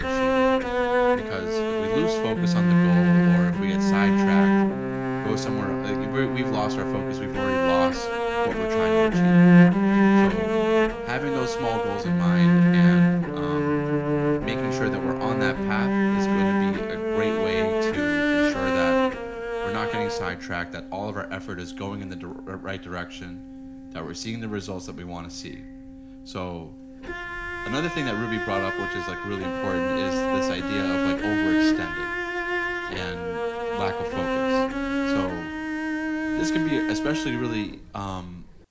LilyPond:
\new Staff \with { instrumentName = "cello" } { \time 4/4 \tempo 4 = 51 c'8 b8 a4 f4 g4 | c2~ c16 c'8 ais8 a8 f16~ | f16 g8 a8 ais4 f4 d8.~ | d16 c4 g4 a4 d'8 c'16~ |
c'16 ais4 c'2~ c'8.~ | c'2. f'4~ | f'4 c'4 cis'8 dis'8 f'4 | ais4 c'8 cis'8 dis'2 | }